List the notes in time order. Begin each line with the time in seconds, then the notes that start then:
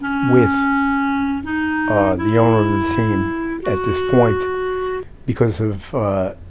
0.00 C#4
1.43 D#4
2.16 E4
3.62 F#4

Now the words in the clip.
with uh, the owner of the team at this point because of uh,